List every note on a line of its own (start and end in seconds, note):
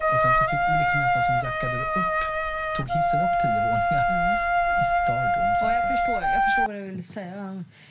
0.00 0.47 D#5
0.47 1.42 F5
1.42 2.85 D#5
2.88 6.21 F5
6.21 6.66 G5